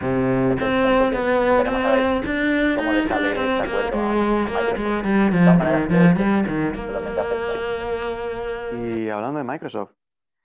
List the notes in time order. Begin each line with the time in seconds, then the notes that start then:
0.01 C3
0.60 C4
1.12 B3
1.66 C4
2.25 D4
2.78 D#4
3.12 D4
3.35 C4
3.65 A#3
3.92 G#3
4.47 A#3
4.76 G#3
5.04 G3
5.31 F3
5.63 D#3
5.89 F3
6.16 G3
6.47 D#3
6.74 A#3